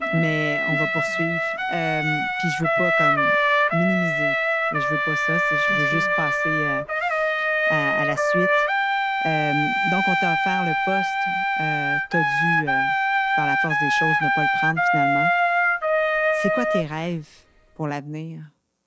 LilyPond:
\new Staff \with { instrumentName = "trumpet" } { \time 4/4 \tempo 4 = 114 e''2. fis''4~ | fis''4 e''4 d''4 e''4~ | e''4 d''2.~ | d''4 dis''16 f''16 dis''2 d''8~ |
d''8 g''2.~ g''8~ | g''2. gis''4 | g''2 gis''4 g''4 | f''2 dis''2 | }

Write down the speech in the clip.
Mais on va poursuivre. Euh, puis je veux pas comme minimiser. Je veux pas ça. Je veux juste passer à, à, la suite. Euh, donc, on t'a offert le poste. Euh, tu as dû, par la force des choses, ne pas le prendre finalement. C'est quoi tes rêves pour l'avenir?